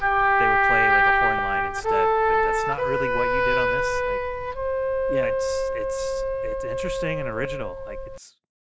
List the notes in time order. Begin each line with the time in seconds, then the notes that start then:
0.00 G4
1.83 A4
2.77 B4
4.55 C5